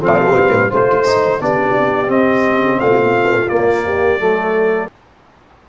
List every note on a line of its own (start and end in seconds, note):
0.00 0.35 F3
0.00 0.70 C4
0.00 0.35 A4
0.00 0.74 F5
0.35 0.71 G3
0.35 0.69 B4
0.69 1.40 A3
0.69 1.05 F4
0.69 1.39 C5
0.69 1.41 C5
1.06 1.39 D#4
1.39 2.09 B3
1.39 2.06 D4
1.39 2.80 G4
1.39 2.10 D5
2.06 3.46 C4
2.06 2.78 C4
2.06 2.80 D#5
2.80 3.50 A3
2.80 3.85 F4
2.80 3.48 F5
3.48 4.19 A#3
3.48 4.20 A#3
3.48 4.88 D5
3.85 4.19 G4
4.19 4.88 F#3
4.19 4.88 A3
4.19 4.88 A4